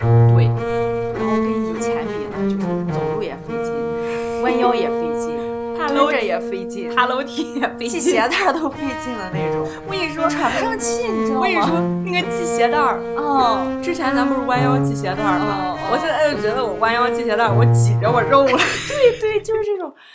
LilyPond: \new Staff \with { instrumentName = "double bass" } { \time 4/4 \tempo 4 = 103 ais,4 ais4 a4 ais8 gis8 | g8 f8 dis4 ais2~ | ais1~ | ais2. dis'4 |
dis4 dis'8 d'8 c'8 ais8 a4 | f4 ais2 c'4 | cis'4 cis4 d'4 dis'4 | gis4 ais4 ais,4 dis4 | }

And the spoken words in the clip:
对，然后跟以前比呢，就是走路也费劲，弯腰也费劲，爬楼着也费劲，爬楼梯也费劲。系鞋带儿都费劲的那种，我跟你说，喘不上气，你知道吗？我跟你说，那个系鞋带儿，哦，之前咱不是弯腰系鞋带儿吗？哦哦我现在就觉得我弯腰系鞋带儿，我挤着我肉了。对对，就是这种，